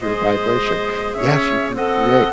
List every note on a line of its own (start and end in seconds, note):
0.00 1.15 G#3
0.00 1.76 G#4
0.00 1.17 C5
0.00 1.12 D#5
1.12 1.73 C#4
1.12 1.75 C#5
1.12 1.71 E5
1.73 2.32 C4
1.73 2.32 A4
1.73 2.32 D#5
1.73 2.32 F#5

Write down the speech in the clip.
your vibration. Yes, you can create